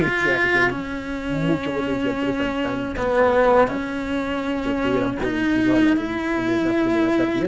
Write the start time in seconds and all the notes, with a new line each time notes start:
0.00 F4
0.70 C#4
2.96 B3
3.67 C#4
5.23 D#4
5.97 E4